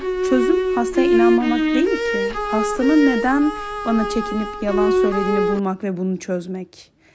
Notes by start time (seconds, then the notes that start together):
0.00 F#4
0.94 F4
1.40 D#4
1.85 A#4
2.33 G#4
2.80 A#4
3.27 G#4
4.68 F#4
5.11 G#4